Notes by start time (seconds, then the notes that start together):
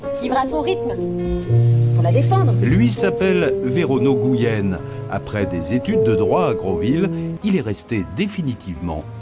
0.02 C#4
0.28 C4
0.51 A#3
0.96 F3
1.48 A#2
2.97 A#3
3.21 G#3
3.43 G3
3.94 G#3
4.40 C#3
5.39 C#4
5.90 A3
6.64 G#3
6.88 E3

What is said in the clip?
vivre à son rythme, pour la défendre. Lui s'appelle Vérono Gouyen. Après des études de droit à Groville, il est resté définitivement